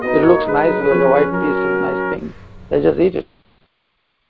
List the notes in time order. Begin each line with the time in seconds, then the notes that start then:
0.00 B3 D#4 F#4 D#5
0.22 A#3 C#5
0.47 G#3 G#4 B4
0.65 F#3
0.86 F3 C#4
1.30 F#3 F#4 A#4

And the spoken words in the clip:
It looks nice, like a white piece of nice thing. They just eat it.